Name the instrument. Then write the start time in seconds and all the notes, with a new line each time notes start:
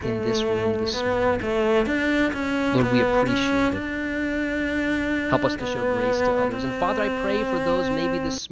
cello
0.01 A3
0.93 B3
1.42 A3
1.86 D4
2.33 C#4
2.81 B3
3.26 C#4
3.72 D4
5.59 B3
6.51 C4